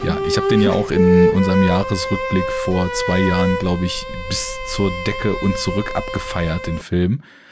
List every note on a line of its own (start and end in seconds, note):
0.00 0.90 G4
0.92 1.36 A4
1.36 1.81 B4
1.81 2.72 C5
2.72 3.62 B4
3.62 6.81 C5